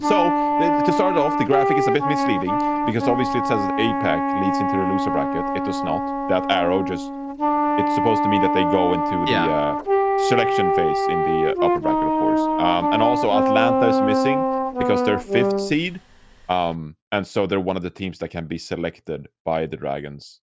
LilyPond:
\new Staff \with { instrumentName = "saxophone" } { \time 4/4 \tempo 4 = 122 d'2. g'4 | cis'4 d'4 cis'2~ | cis'1~ | cis'2. d'4~ |
d'1 | g'2.~ g'8 f'8 | dis'2 d'4 c'4~ | c'2 b4 g4 | }